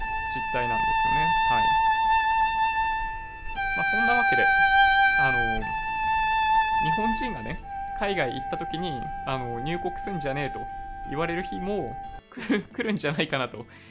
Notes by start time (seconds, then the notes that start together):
0.00 A5
3.55 G5
5.61 A5
7.61 G5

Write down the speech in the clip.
実態なんですよね。はい。まあ、そんなわけで、あの、日本人がね、海外行った時に、あの、入国すんじゃねえと言われる日も来る 来るんじゃないかなと